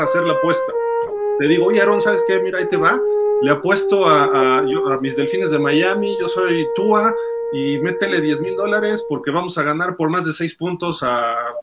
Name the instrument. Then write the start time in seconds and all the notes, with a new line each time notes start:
horn
0.01 C5
0.71 A#4
1.07 G#4
1.45 A#4
2.55 G#4
2.70 G4
2.87 G#4
3.60 G4
5.03 A#4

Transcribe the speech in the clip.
a hacer la apuesta. Te digo, oye, Aaron, ¿sabes qué? Mira, ahí te va le apuesto a, a, mis delfines de Miami, yo soy Tua, y métele 10 mil dólares porque vamos a ganar por más de 6 puntos a